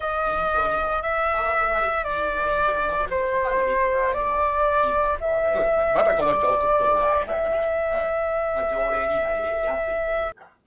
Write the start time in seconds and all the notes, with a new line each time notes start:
0.00 D#5
1.02 E5
2.04 D5
3.10 C5
4.13 D5
5.20 E5
6.21 D5
7.26 E5